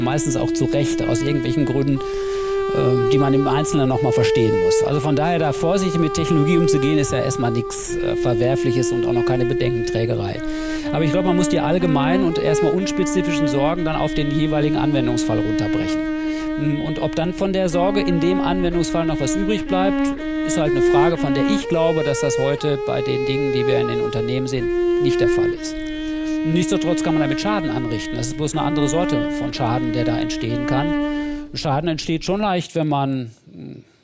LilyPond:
\new Staff \with { instrumentName = "viola" } { \time 4/4 \tempo 4 = 61 e'2 g'2 | a'4 g'2. | f'2~ f'8 dis'8 d'4 | c'8 gis'8 d'4 dis'2~ |
dis'2 cis'4 dis'4 | cis'8 dis'8 f'8 cis'8 ais'4 gis'4~ | gis'4 f'4 dis'2~ | dis'4 d'4 dis'4 d'4 | }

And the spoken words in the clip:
meistens auch zurecht, aus irgendwelchen Gründen, äh, die man im Einzelnen nochmal verstehen muss. Also von daher da vorsichtig mit Technologie umzugehen, ist ja erstmal nichts äh, Verwerfliches und auch noch keine Bedenkenträgerei. Aber ich glaube, man muss die allgemeinen und erstmal unspezifischen Sorgen dann auf den jeweiligen Anwendungsfall runterbrechen. Mm, und ob dann von der Sorge in dem Anwendungsfall noch was übrig bleibt, ist halt eine Frage, von der ich glaube, dass das heute bei den Dingen, die wir in den Unternehmen sehen, nicht der Fall ist. Nichtsdestotrotz kann man damit Schaden anrichten. Das ist bloß eine andere Sorte von Schaden, der da entstehen kann. Schaden entsteht schon leicht, wenn man hm,